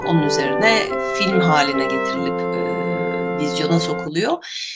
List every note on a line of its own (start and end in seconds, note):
0.00 0.22 G3
0.00 0.86 D4
0.00 1.29 G4
0.00 0.43 B4
0.22 0.41 A3
0.41 0.85 B3
0.41 0.88 D5
0.86 4.08 C4
0.86 1.31 C4
0.86 1.31 E5
1.29 1.73 A3
1.29 1.72 A4
1.29 1.72 F5
1.72 2.15 G3
1.72 2.14 A#4
1.72 2.15 E5
2.14 4.08 F3
2.14 4.08 A4
2.14 4.08 F5